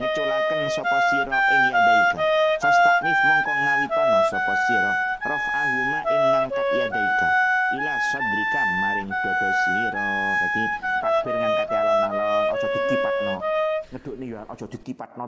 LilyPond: \new Staff \with { instrumentName = "clarinet" } { \time 4/4 \tempo 4 = 139 dis''2 f''4 g''4 | f''4 dis''4 f''4 g''4 | gis''4 e''4 fis''2 | gis''2 e''4 cis''4 |
fis''2 gis''4 a''4~ | a''4 fis''2 gis''4~ | gis''4 fis''8 e''8 dis''4 e''4 | dis''4 cis''2 dis''4 | }